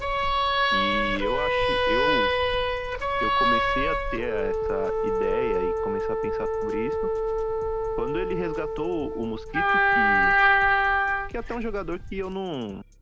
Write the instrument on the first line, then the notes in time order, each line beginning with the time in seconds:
oboe
0.00 C#5
1.19 B4
3.00 C#5
4.19 A4
9.53 G4